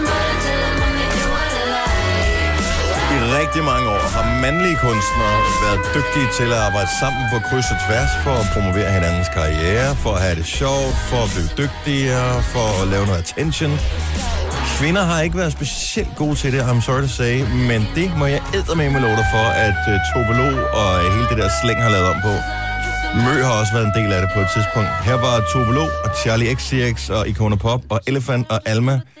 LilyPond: \new Staff \with { instrumentName = "trumpet" } { \time 4/4 \tempo 4 = 73 d''2 e''2 | d''4 e''4 c''4 b'4 | g''4 fis''4 e''2 | fis''1~ |
fis''1~ | fis''2. g''4 | fis''8 e''8 d''4 e''4 fis''4~ | fis''4 e''4. d''4. | }